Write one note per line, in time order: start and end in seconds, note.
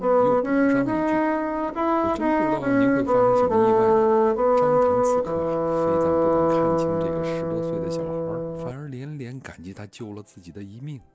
0.00 0.42 B3
0.42 0.85 C#4
0.85 1.72 D#4
1.74 2.18 E4
2.18 2.60 D#4
2.60 3.03 C#4
3.06 3.48 B3
3.48 4.35 A3
4.35 5.22 B3
5.25 8.71 E3